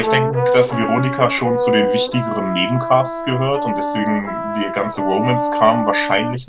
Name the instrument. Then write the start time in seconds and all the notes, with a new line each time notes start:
trombone
0.01 A3
0.33 B3
0.71 C#4
1.41 B3
2.11 E4
3.52 D4
4.25 E4
4.96 D4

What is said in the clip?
ich denke, dass Veronika schon zu den wichtigeren Nebencasts gehört und deswegen der ganze Romance-Kram wahrscheinlich